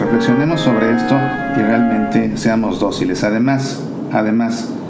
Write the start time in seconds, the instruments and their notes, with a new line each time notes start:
0.00 bassoon A#3, clarinet C#4, oboe G4, flute C#5
0.45 bassoon C4, clarinet D#4, oboe G#4, flute D#5
0.92 flute F#5
1.36 bassoon C#4, clarinet C#4, flute F5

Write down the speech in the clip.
Reflexionemos sobre esto y realmente seamos dóciles. Además, además,